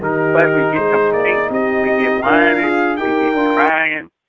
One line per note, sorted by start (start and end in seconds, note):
0.00 0.74 D#3
0.00 2.23 D#4
0.00 0.75 G4
0.00 0.74 A#4
0.74 1.13 G#3
0.74 1.49 G#4
0.74 1.11 C5
1.12 1.49 A#3
1.12 1.49 D5
1.49 2.23 C4
1.49 2.23 G4
1.49 2.22 D#5
2.22 2.98 D4
2.22 2.98 F4
2.22 2.60 A#4
2.22 2.96 F5
2.62 2.98 G#4
2.96 3.33 D#4
2.96 3.35 G4
2.96 3.69 A#4
2.96 3.69 G5
3.33 3.69 D4
3.33 3.69 F4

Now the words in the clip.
But we get complaints, we get whining, we get crying